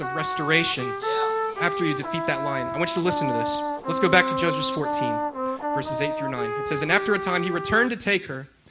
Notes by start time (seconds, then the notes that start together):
0.01 F#4
0.77 G4
1.02 A4
1.55 G4
2.03 E4
3.05 D4
3.84 C4
4.82 D4
5.33 C4
5.61 D4
5.83 D#4
6.36 G#4
6.88 G4